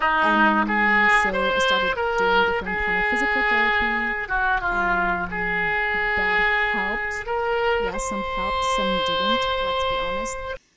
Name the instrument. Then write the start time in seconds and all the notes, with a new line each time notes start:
oboe
0.00 D#4
0.67 G#4
1.32 C5
1.96 A#4
2.65 G#4
4.28 F#4
4.61 F4
5.30 G#4
7.26 A#4
7.92 C5